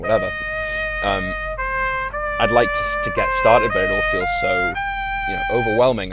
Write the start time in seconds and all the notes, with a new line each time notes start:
0.03 D#5
1.57 C5
2.12 D5
3.17 C5
3.69 D#5
4.20 F5
4.75 G5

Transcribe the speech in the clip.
whatever. Um, I'd like to to get started, but it all feels so, you know, overwhelming.